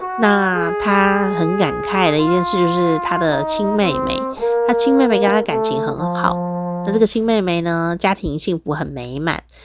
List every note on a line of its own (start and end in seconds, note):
0.00 0.53 F#4
0.53 2.17 G#4
2.18 3.28 F4
3.30 3.81 D#4
3.81 4.36 C4
4.38 5.47 A#3
5.47 5.96 A3
5.96 7.05 F3